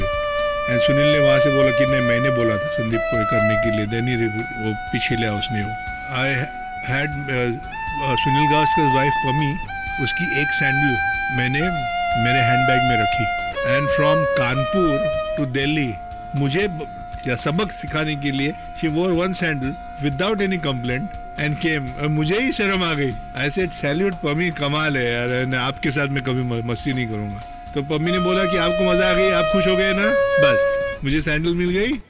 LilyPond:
\new Staff \with { instrumentName = "violin" } { \time 4/4 \tempo 4 = 62 d''2. e''4 | fis''1 | a''2 g''2 | f''2 cis''4 dis''4 |
f''1~ | f''1~ | f''1~ | f''4 dis''2 cis''4 | }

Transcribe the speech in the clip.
it and Sunil ने वहाँ से बोला कि नहीं, मैंने बोला था संदीप को करने के लिए देन ही वो पीछे लिया उसने वो। I had Sunil Gavaskar wife Pammi उसकी एक सैंडल मैंने, मेरे हैंडबैग में रखी। And from Kanpur to Delhi मुझे या सबक सिखाने के लिए she wore one sandal without any complaint and came मुझे ही शर्म आ गई. ऐसे सैल्यूट पम्मी कमाल है यार आपके साथ मैं कभी मस्ती नहीं करूँगा. तो पम्मी ने बोला कि, आपको मज़ा आ गई, आप खुश हो गए ना? बस, मुझे सैंडल मिल गई।